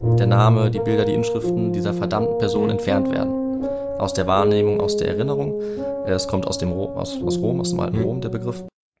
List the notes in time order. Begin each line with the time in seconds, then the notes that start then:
0.02 A#2
0.74 A#3
1.42 F3
2.16 A#3
2.87 C4
3.60 C#4
4.36 G#3
5.76 C#4
7.21 F3
7.97 F#3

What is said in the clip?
der Name, die Bilder, die Inschriften dieser verdammten Person Mhm. entfernt werden. Aus der Wahrnehmung, aus der Erinnerung. Äh, Es kommt aus dem Ro aus, aus Rom, aus dem alten Mhm. Rom, der Begriff.